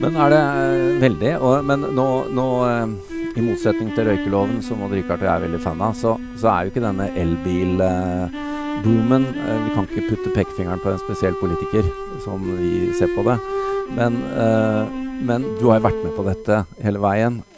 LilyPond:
\new Staff \with { instrumentName = "viola" } { \time 4/4 \tempo 4 = 117 e'4 f'4 g'2~ | g'2 e'8 f'8 e'8 d'8~ | d'8 c'8 b2.~ | b4~ b16 c'2~ c'8.~ |
c'16 d'4 c'4 d'4 e'8 fis'16~ | fis'16 g'2.~ g'8.~ | g'16 f'4.~ f'16 g'4 c'4~ | c'2 a2 | }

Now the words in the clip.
Men er det uh, veldig og, Men nå, nå uh, i motsetning til røykeloven, som Odd Rikard og jeg er veldig fan av, så, så er jo ikke denne elbil uh, Broomen eh, Vi kan ikke putte pekefingeren på en spesiell politiker, sånn vi ser på det. Men, eh, men du har jo vært med på dette hele veien.